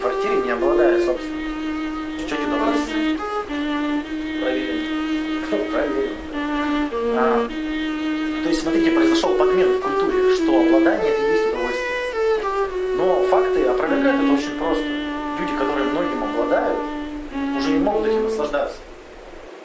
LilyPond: \new Staff \with { instrumentName = "viola" } { \time 4/4 \tempo 4 = 104 g'4 f'4 dis'2 | d'4 dis'8 gis'8 d'4 dis'4~ | dis'2. d'4 | ais4 dis'2 e'4 |
fis'4 g'8 fis'8 e'4 a'4 | b'4 a'8 g'8 fis'2 | cis'4 d'2.~ | d'2 cis'4 a4 | }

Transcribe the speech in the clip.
квартире, не обладая собственностью. Что тебе удовольствие? важно. Проверено. Проверено, да. А, то есть, смотрите, произошел подмен в культуре, что обладание это и есть удовольствие. Но факты опровергают это очень просто. Люди, которые многим обладают, уже не могут этим наслаждаться.